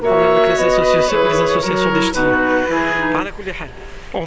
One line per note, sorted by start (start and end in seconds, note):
0.00 0.53 A#3
0.00 1.08 F#4
0.00 0.80 C#5
0.00 0.56 E5
0.56 1.09 B3
0.56 1.08 D#5
0.80 1.60 B4
1.08 1.64 E3
1.08 1.61 G#4
1.08 2.12 C#5
1.61 2.12 F#3
1.61 1.89 F#4
1.61 2.14 A#4
1.89 2.12 E4
2.12 2.66 B2
2.12 2.65 D#4
2.12 2.67 F#4
2.12 3.19 B4
2.66 3.21 E3
2.66 2.93 E4
2.66 3.24 G#4
2.97 3.23 D#4